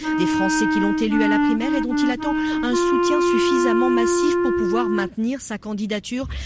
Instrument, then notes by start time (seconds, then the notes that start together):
clarinet
0.00 D#4
1.07 D4
1.57 D#4
1.86 D4
2.16 D#4
2.69 F4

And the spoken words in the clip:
Des Français qui l'ont élu à la primaire et dont il attend un soutien suffisamment massif pour pouvoir maintenir sa candidature.